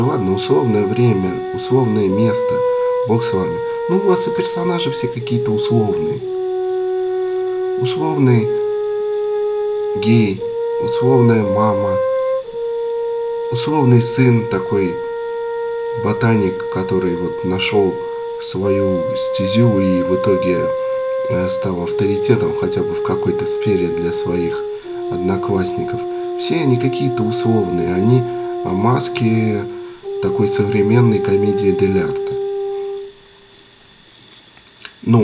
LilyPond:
\new Staff \with { instrumentName = "horn" } { \time 4/4 \tempo 4 = 58 fis'2 b'4 ais'4~ | ais'4 gis'4 fis'2 | gis'2 ais'4 c''4 | ais'1~ |
ais'2 c''2~ | c''4 gis'2. | f'1~ | f'4 g'2. | }